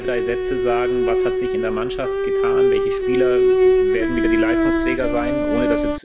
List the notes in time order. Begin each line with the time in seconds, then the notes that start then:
0.00 F#4
2.01 G4
3.00 F#4
4.00 E4
5.00 D4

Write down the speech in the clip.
drei Sätze sagen, was hat sich in der Mannschaft getan, welche Spieler werden wieder die Leistungsträger sein, ohne das jetzt